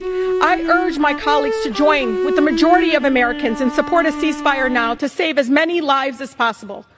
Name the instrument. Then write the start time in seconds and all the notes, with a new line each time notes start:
viola
0.00 F#4
0.48 E4
1.00 D4
1.21 A4
1.73 G4
2.00 F#4
2.47 E4
2.99 D4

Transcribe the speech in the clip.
I urge my colleagues to join with the majority of Americans and support a ceasefire now to save as many lives as possible.